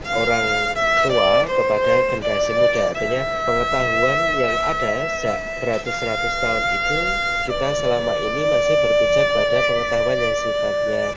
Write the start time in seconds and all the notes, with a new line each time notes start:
0.04 F5
0.75 E5
1.09 D5
1.46 C5
2.22 D5
2.94 E5
5.85 F5
7.49 D5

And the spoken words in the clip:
orang tua kepada generasi muda. Artinya pengetahuan yang ada sejak beratus-ratus tahun itu kita selama ini masih berpijak pada pengetahuan yang sifatnya